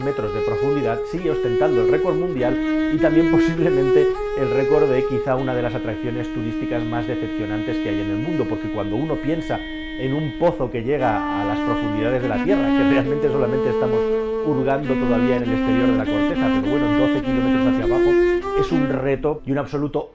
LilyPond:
\new Staff \with { instrumentName = "viola" } { \time 4/4 \tempo 4 = 101 gis'2 fis'2 | dis'4 e'4 fis'4 gis'4~ | gis'4 dis'2.~ | dis'1~ |
dis'2~ dis'8 d'4.~ | d'8 cis'16 b16 cis'4 a2~ | a4 b4 c'4 d'8 c'8 | d'4 c'4 f'4 g'8 c'8 | }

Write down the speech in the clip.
metros de profundidad sigue ostentando el récord mundial y también posiblemente el récord de quizá una de las atracciones turísticas más decepcionantes que hay en el mundo, porque cuando uno piensa en un pozo que llega a las profundidades de la Tierra, que realmente solamente estamos hurgando todavía en el exterior de la corteza, pero bueno, 12 kilómetros hacia abajo es un reto y un absoluto